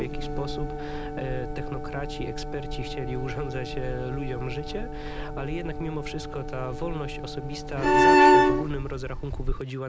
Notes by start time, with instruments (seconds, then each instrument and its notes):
0.00 cello D3, viola D4, violin A4 F#5
7.82 cello D4, viola F#4, violin A5